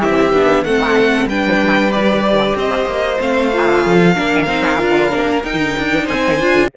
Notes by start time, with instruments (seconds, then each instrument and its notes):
0.00 cello C4, viola E4, violin G4 E5
0.33 cello B3, viola D4
0.63 cello A3, viola C4, violin A4 F#5
1.26 cello G3, viola D4, violin B4 G5
1.90 viola G4, violin D5
2.54 cello C4, violin C5 D#5
2.86 cello A#3
3.19 cello A3, viola C4, violin F5
3.53 viola F4
3.84 cello F3, violin A4
4.14 cello A#3, viola D4, violin A#4
4.46 cello C4, viola D#4
4.78 cello D4, viola F4
5.10 cello A#3, viola D4
5.43 cello D#4, viola D#4, violin G5
5.78 cello D4
6.03 cello C4, violin C5 G#5
6.39 cello D4, viola F4